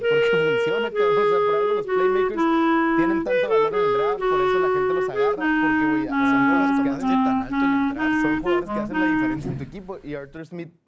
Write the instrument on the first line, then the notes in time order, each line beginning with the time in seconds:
clarinet
0.00 A#4
0.92 G#4
1.84 F#4
2.33 E4
3.26 B4
3.48 A4
3.70 G#4
4.17 F#4
5.12 G#4
5.37 D#4
6.06 C#4
6.98 C4
7.48 C#4
7.95 D#4
8.42 F4
8.63 G#3
8.90 D#4